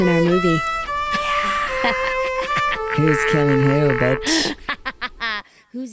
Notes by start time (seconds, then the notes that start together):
0.00 B4
0.30 E5
0.86 D5
1.67 C5
2.47 D5
2.74 A4